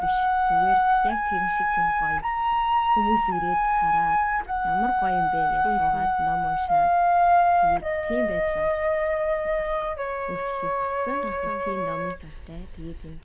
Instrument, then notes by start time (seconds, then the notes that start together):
flute
0.00 F#5
1.08 G#5
2.22 A#5
3.31 G#5
4.46 F#5
6.67 F5
7.81 D#5
9.96 C#5